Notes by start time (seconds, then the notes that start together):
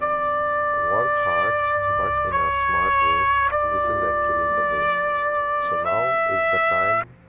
0.00 D5
2.31 C#5
3.51 D5
5.84 E5